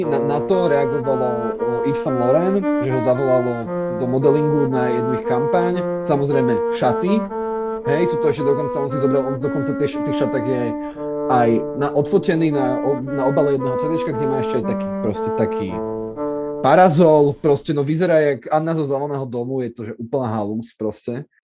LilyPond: \new Staff \with { instrumentName = "bassoon" } { \time 4/4 \tempo 4 = 115 ais,4 ais4 a4 ais4 | c'4 d'8 dis'8 f'4 f4 | ais4 a4 ais4 f4 | ais4 a8 g8 a4 ais4 |
b4 c'4 cis'4 d'4~ | d'4 d2. | d'4 cis'4 b4 a4 | g4 a4 a,4 d4 | }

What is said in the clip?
Na, na to reagovalo Yves Saint Laurent, že ho zavolalo do modelingu na jednu ich kampaň. Samozrejme šaty. Hej, sú to ešte dokonca, on si zobral, on dokonca tých, tých šatách je aj na, odfotený na, na obale jedného CD, kde má ešte aj taký, proste taký parazol, proste no vyzerá jak Anna zo zeleného domu, je to že úplná halus proste.